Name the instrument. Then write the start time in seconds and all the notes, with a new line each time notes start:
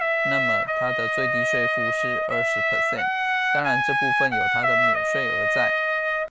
trumpet
0.00 E5
0.67 D#5
2.29 E5
2.97 F#5
3.64 G#5
4.31 F#5
4.63 E5
4.94 D#5